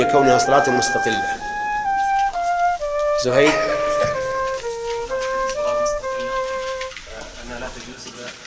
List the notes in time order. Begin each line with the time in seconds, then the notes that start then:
0.00 F5
0.44 G5
1.39 G#5
1.84 G5
2.32 F5
2.79 D5
3.25 D#5
3.67 D5
4.13 C5
4.61 A#4
5.09 C5
5.54 D5
6.01 C5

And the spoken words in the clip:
لكونها صلاة مستقلة؟ زهير؟ صلاة مستقلة أنها لا تجوز